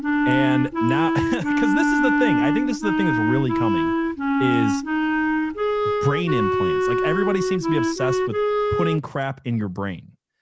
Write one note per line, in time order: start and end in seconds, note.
0.00 0.69 D4
0.71 1.40 E4
1.41 2.78 D4
2.78 3.45 D#4
3.45 4.14 E4
4.15 4.82 C#4
4.82 5.51 D#4
5.54 6.23 G#4
6.24 7.60 F#4
7.60 7.94 E4
7.95 8.29 F#4
8.29 8.98 G#4